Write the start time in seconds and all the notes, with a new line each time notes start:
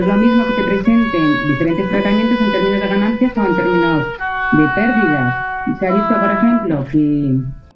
0.00 B4
0.84 C#5
1.68 B4
3.35 A#4
4.19 F#4
5.87 E4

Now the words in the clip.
es lo mismo que te presenten diferentes tratamientos en términos de ganancias o en términos de pérdidas. Se ha visto, por ejemplo, que